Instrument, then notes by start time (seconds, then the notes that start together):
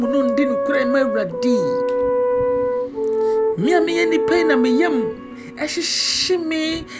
horn
0.00 C#5
1.30 B4
2.93 A4
3.58 G#4
3.88 A4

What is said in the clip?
mu no ndi no kura ma awurade me a meyɛ nipa yi na meyam ɛhyehye me